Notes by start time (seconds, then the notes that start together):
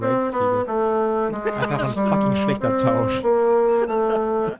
0.01 C4
0.32 B3
0.67 A3
1.31 G#3
1.94 G3
2.59 C4
3.22 A#3
3.87 A3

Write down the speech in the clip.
Reigns kriege. Einfach ein fucking schlechter Tausch.